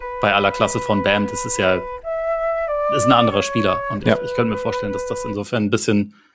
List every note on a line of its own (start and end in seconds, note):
0.00 2.00 B4
2.03 2.67 E5
2.67 3.30 D5
3.30 3.97 C#5
4.02 5.36 B4